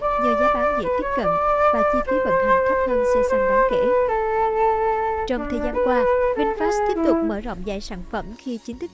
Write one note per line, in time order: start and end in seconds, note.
0.00 0.82 D5
0.83 1.01 B4
1.01 1.21 C#5
1.22 2.04 D5
2.06 2.87 C5
2.87 3.28 B4
3.29 3.68 C5
3.68 4.08 B4
4.08 5.30 A4
5.37 5.73 D4
5.73 6.35 B4
6.35 6.55 A4
6.56 6.95 G#4
6.95 7.36 E4